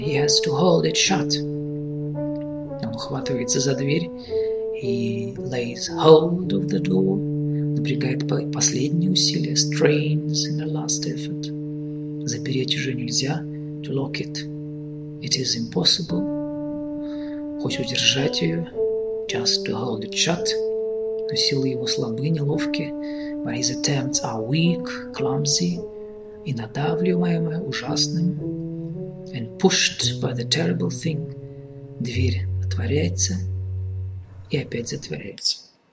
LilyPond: \new Staff \with { instrumentName = "tuba" } { \time 4/4 \tempo 4 = 56 a4 d4 d'8 cis'8 b4 | a8 g8 fis8 e8 d2~ | d1~ | d2. d'4~ |
d'8 cis'8 b8 a8 g4 a4~ | a4 d'4. cis'8 b8 a8 | gis4 a4 d8 e8 fis4 | b,4 cis4 fis,2 | }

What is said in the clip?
he has to hold it shut. Он ухватывается за дверь, he lays hold of the door, напрягает последние усилия, strains in a last effort. Запереть уже нельзя, to lock it It is impossible. Хоть удержать ее, just to hold it shut, но силы его слабы, неловки, but his attempts are weak, clumsy, и надавливаемая ужасным, and pushed by the terrible thing, дверь отворяется и опять затворяется.